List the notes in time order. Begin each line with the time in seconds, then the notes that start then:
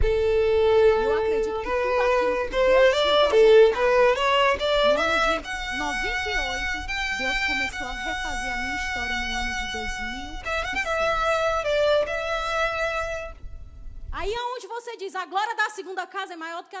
0.02 A4
1.64 B4
2.52 C5
2.93 D5
3.31 A4
3.75 B4
4.15 C#5
4.59 D5
4.97 E5
5.44 F#5
6.87 G5
7.72 F#5
10.45 E5
10.64 F#5
10.75 G5
10.84 E5
11.64 D5
12.06 E5